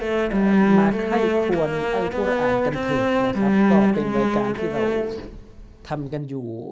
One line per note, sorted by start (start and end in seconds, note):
0.00 0.30 A3
0.32 0.92 G3
0.92 1.52 A3
1.54 2.12 A#3
2.12 2.72 B3
2.74 3.34 C4
3.34 3.94 G3
3.94 4.54 G#3
4.56 5.17 A3